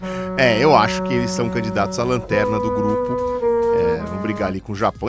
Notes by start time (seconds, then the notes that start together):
0.01 F#3
2.28 B3
3.40 A#3
3.96 G#3